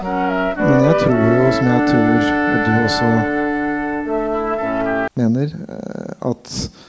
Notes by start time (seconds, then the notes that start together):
0.00 F#3 C#4 A#4 F#5
0.28 E5
0.53 B3 D4 F#4 D5
0.82 G4 B4
1.07 C#4 F#4 A4 E5
1.39 E4
1.62 D4 F#5
2.70 D3
4.04 A3 E5
4.32 E4
4.56 A2 C#4 A4
4.85 G4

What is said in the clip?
Men jeg tror jo, som jeg tror at du også mener eh, at